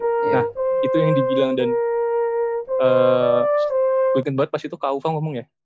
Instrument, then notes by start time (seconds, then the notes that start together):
horn
0.00 A#4
0.55 C5
1.59 A#4
2.67 C5
3.19 D5
3.70 C5